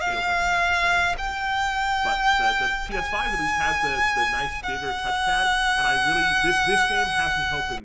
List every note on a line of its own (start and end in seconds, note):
0.00 1.15 F5
1.17 2.91 G5
2.91 4.63 G#5
4.63 7.80 F#5